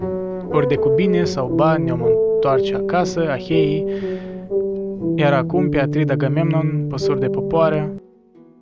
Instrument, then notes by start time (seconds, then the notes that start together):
tuba
0.00 F#3
0.50 B3
0.75 A3
1.00 G#3
1.22 F#3
1.49 E3
2.00 A3
2.49 G3
3.00 F#3
3.51 G3
4.00 F#3
4.49 G3
5.00 E3
5.50 D3
6.99 G3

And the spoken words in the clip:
Ori de cu bine sau ba ne-om întoarce acasă, Aheii, iar acum pe Atrid Agamemnon, păsori de popoare,